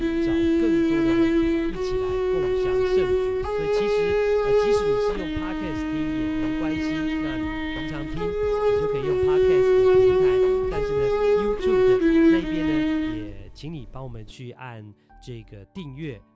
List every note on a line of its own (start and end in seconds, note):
0.00 1.71 E4
1.74 3.43 F#4
3.43 5.15 G#4
5.15 8.15 D#4
8.16 9.02 G#4
9.02 10.71 F#4
10.71 11.57 G#4
11.59 12.00 F#4
12.00 12.42 E4
12.42 13.28 D#4